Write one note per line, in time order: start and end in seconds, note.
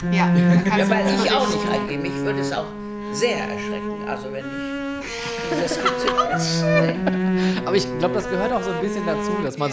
0.01 0.63 F3
0.63 1.25 G3
1.25 1.88 G#3
1.91 2.54 C#3
2.54 4.40 G#3
4.40 5.03 C#4
5.06 5.66 A#3
5.66 6.29 B3
6.32 6.94 E3
6.94 7.56 F#3
7.56 8.19 B2
8.22 8.53 B3
8.53 8.83 A#3
8.83 9.47 G#3